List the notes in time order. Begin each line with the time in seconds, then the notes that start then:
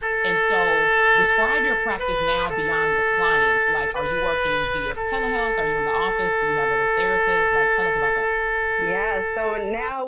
0.01 A4
1.99 B4
2.49 A4
3.94 B4
4.96 A4